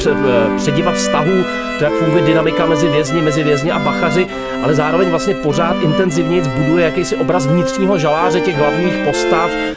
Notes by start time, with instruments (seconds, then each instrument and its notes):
0.00 bassoon G3, viola B3, clarinet D4, violin G4
0.64 clarinet B4, violin D5
1.25 bassoon G#3, violin E5
1.84 bassoon A3, viola E4, clarinet A4, violin C5
2.44 bassoon B3, viola D4, violin D5
2.73 clarinet G4
3.03 viola C4, bassoon C4, violin E5
3.64 bassoon G3, viola B3, violin F5
4.27 bassoon C3, viola C4, violin E5
4.88 bassoon C4
5.48 bassoon G3, viola B3, violin D5
6.07 bassoon C3, viola C4, violin E5
7.30 bassoon C4, violin C5
7.91 violin G5
8.19 bassoon A#3, viola D4
8.52 bassoon A3, viola D#4, clarinet C5
8.81 bassoon G3
9.10 bassoon A3, viola F4, violin F5
9.45 viola D#4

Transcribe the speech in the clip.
eh, přediva vztahů, to, jak funguje dynamika mezi vězni, mezi vězni a bachaři, ale zároveň vlastně pořád intenzivněji buduje jakýsi obraz vnitřního žaláře těch hlavních postav.